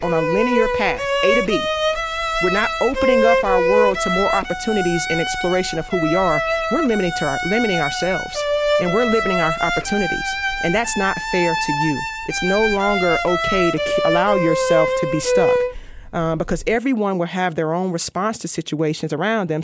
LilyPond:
\new Staff \with { instrumentName = "violin" } { \time 4/4 \tempo 4 = 122 b'2 cis''4 dis''4 | e''2 c''4 b'4 | e''4 fis''2. | e''2 fis''2~ |
fis''4 d''4 e''4. f''8 | g''2 a''2~ | a''4 g''4 f''4 e''4 | d''4 c''2 b'4 | }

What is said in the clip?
on a linear path, A to B, we're not opening up our world to more opportunities and exploration of who we are. We're limiting to our, limiting ourselves and we're limiting our opportunities. And that's not fair to you. It's no longer okay to allow yourself to be stuck. um, because everyone will have their own response to situations around them.